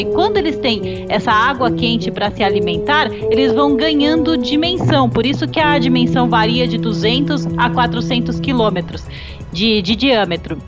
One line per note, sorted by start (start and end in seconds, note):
0.00 0.78 G#3
0.78 1.58 F#3
1.61 1.99 E3
1.99 2.39 F#3
2.39 3.19 G#3
3.20 3.98 A3
3.98 4.78 B3
4.82 5.61 B2
5.61 8.81 E3